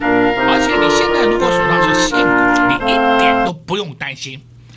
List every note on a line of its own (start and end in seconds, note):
0.00 0.35 A#2
0.00 0.32 D4
0.00 1.39 A#4
0.00 0.68 F5
0.35 0.69 C3
0.35 0.70 D#4
0.68 1.04 D3
0.68 1.74 F4
0.68 1.37 D5
1.06 1.40 D#3
1.39 2.09 F3
1.39 2.09 A4
1.39 2.09 C5
1.78 2.09 D#4
2.09 2.79 A#2
2.09 2.79 D4
2.09 2.79 F4
2.09 2.79 A#4
2.79 3.48 A3
2.79 3.49 C4
2.79 3.49 C5
2.79 3.49 F5